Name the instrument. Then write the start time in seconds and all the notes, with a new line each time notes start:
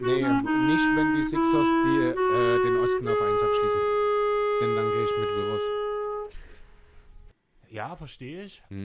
clarinet
0.00 F#4
0.19 C#4
0.43 D#4
1.31 E4
2.13 F#4
3.03 G#4